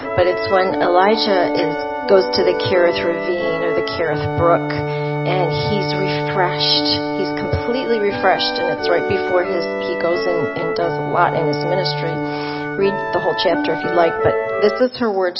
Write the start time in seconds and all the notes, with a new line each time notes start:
0.00 C#4 E4 A4 E5
0.66 D4 F#5
1.69 C#4
2.03 B3 B4
2.38 A3
2.71 G3 E5
3.37 A3 C#4 A4
4.04 D3 D4 F#5
6.73 D4
7.41 C#4
8.10 B3 B4 G5
8.77 A3 F#4 F#5
9.43 G3 B4 E5
10.10 A3 C#4 A4
10.80 D3 D4 F#5
12.12 D4
12.78 C#4 E4 A5
13.48 D4 F#5
13.81 F#3 A4 D5
14.17 A3 C#5 E5
14.50 G4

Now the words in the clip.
But it's when Elijah is goes to the Kerith ravine or the Kerith brook, and he's refreshed. He's completely refreshed, and it's right before his he goes in and does a lot in his ministry. Read the whole chapter if you like, but this is her word.